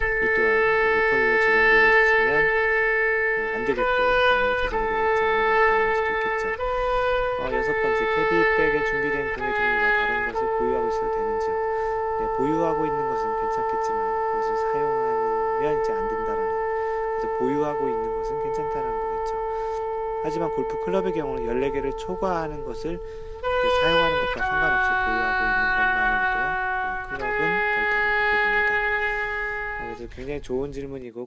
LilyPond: \new Staff \with { instrumentName = "oboe" } { \time 4/4 \tempo 4 = 64 a'1 | b'4 a'2 b'4 | a'2 gis'4 a'4~ | a'1~ |
a'1~ | a'1~ | a'4 b'4 fis'2~ | fis'4 gis'2. | }